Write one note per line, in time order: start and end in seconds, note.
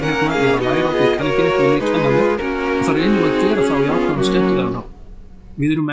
0.00 0.58 A#3
0.00 0.59 C#4
0.00 0.31 A#4
0.00 0.29 F#5
0.29 0.61 G#4
0.29 0.58 F5
0.58 1.17 B3
0.58 0.88 D#4
0.58 0.90 F#4
0.58 1.21 D#5
0.89 1.19 F4
0.89 1.18 G#4
1.18 1.79 A#3
1.18 1.80 F#4
1.18 1.77 A#4
1.18 1.79 C#5
1.79 2.38 G#3
1.79 2.08 D#4
1.79 2.39 G#4
1.79 2.36 B4
2.08 2.37 F4
2.36 2.97 A#3
2.36 2.97 C#4
2.36 3.88 F#4
2.36 2.96 A#4
2.97 3.55 C4
2.97 3.56 D#4
2.97 4.16 G#4
3.55 4.14 C#4
3.55 3.85 C#4
3.85 4.15 B3
3.85 4.17 F4
4.14 4.73 F#3
4.14 4.75 A#3
4.14 4.78 C#4
4.14 4.75 F#4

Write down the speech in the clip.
er hérna, ég er að læra á þetta, ég kann ekki neitt, vil ég kenna mér að það reynum að gera það á jákvæðan og skemmtilegan hátt. Við erum